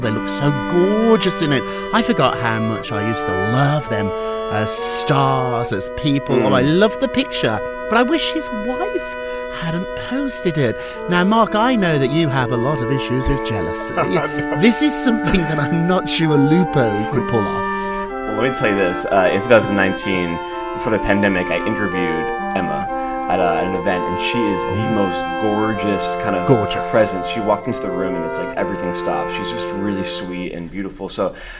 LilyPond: <<
  \new Staff \with { instrumentName = "flute" } { \time 4/4 \tempo 4 = 63 d''2 e''4 fis''4 | e''4 fis''4 dis''2~ | dis''1 | e''4 cis''2 fis''4~ |
fis''4 g''4 ais''4 g''4~ | g''4 a''2 g''4~ | g''4 a''4 g''4 f''4~ | f''4 e''4 c''2 | }
  \new Staff \with { instrumentName = "oboe" } { \time 4/4 b'2~ b'8 cis''8 d''4 | cis''2 b'2~ | b'1~ | b'4 a'2.~ |
a'4 ais'8 c''8 d''4 e''4 | c''2 d''2 | c''1~ | c''4. ais'8 a'2 | }
  \new Staff \with { instrumentName = "clarinet" } { \time 4/4 d'4 g'2 a'4~ | a'4 fis'2.~ | fis'1 | e'2. d'4~ |
d'2 g'4. f'8 | g'8 e'8 f'2. | e'4 f'4. e'8 a'4~ | a'4 g'4 f'2 | }
  \new Staff \with { instrumentName = "bassoon" } { \time 4/4 g2 e4 d4 | a4 ais4 b2~ | b2.~ b8 a8 | gis4 a2 d'4~ |
d'4 ais8 a8 g4 c'8 d'8 | e'8 c'8 f'8 e'8 d'8 c'8 ais8 g8 | c'8 ais8 a8 ais8 c'4 f4~ | f4 c4 f2 | }
>>